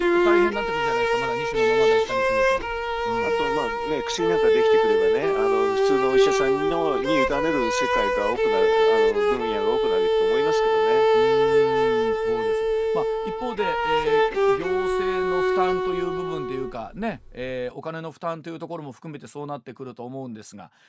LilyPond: \new Staff \with { instrumentName = "violin" } { \time 4/4 \tempo 4 = 115 f'4 ais'2 a'4 | c''4 ais'2. | a'2 g'2~ | g'4. c''8 b'2 |
a'4. gis'8 a'2~ | a'1~ | a'2 ais'4 a'8 g'8 | fis'1 | }